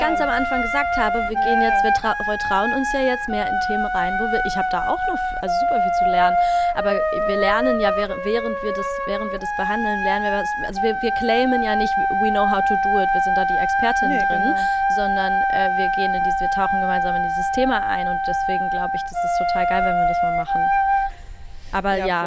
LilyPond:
\new Staff \with { instrumentName = "flute" } { \time 4/4 \tempo 4 = 91 f''2 g''4 gis''4~ | gis''4 fis''2.~ | fis''16 f''2 dis''4.~ dis''16~ | dis''16 cis''2 gis''4.~ gis''16~ |
gis''16 g''2.~ g''8.~ | g''1~ | g''1~ | g''4 f''2 g''4 | }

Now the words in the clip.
ganz am Anfang gesagt habe. Wir gehen ja, jetzt, wir, trau wir, trauen uns ja jetzt mehr in Themen rein, wo wir, ich habe da auch noch, also super viel zu lernen, aber wir lernen ja, während, während wir das, während wir das behandeln, lernen wir was, also wir, wir claimen ja nicht, we know how to do it, wir sind da die Expertin nee, drin, genau. sondern äh, wir gehen in diese, wir tauchen gemeinsam in dieses Thema ein und deswegen glaube ich, das ist total geil, wenn wir das mal machen. Aber ja. ja.